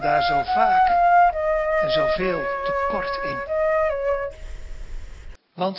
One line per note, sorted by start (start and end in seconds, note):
0.00 0.43 F5
0.45 0.88 F#5
0.88 1.31 F5
1.32 2.18 D#5
2.19 3.47 C#5
3.47 3.89 D#5
3.89 4.32 C#5